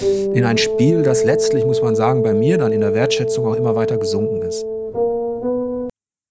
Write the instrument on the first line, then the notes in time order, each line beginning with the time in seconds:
tuba
0.00 G3
0.51 A3
4.94 A#3
5.41 B3